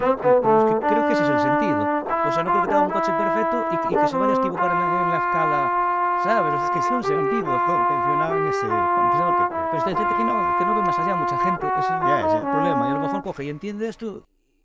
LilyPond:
\new Staff \with { instrumentName = "trombone" } { \time 4/4 \tempo 4 = 145 c'8 b8 a4 d'2~ | d'4 e'4 f'8 d'8 e'4~ | e'4. d'8 c'4 f'4~ | f'1~ |
f'4 g'4 f'2 | g'4 f'2 e'4 | f'1 | fis'4 f'8 dis'8 cis'2 | }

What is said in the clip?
Pero es que creo que ese es el sentido. O sea, no creo que te haga un coche perfecto y, que- y que se vaya a equivocar en la, en la escala, ¿sabes? O sea, es que es un sentido. No, no, intencionado en ese... Bueno, Claro, te- Pero hay gente que no, que no ve más allá, mucha gente. Es el, es ya. el problema. Y a lo mejor coge y entiende esto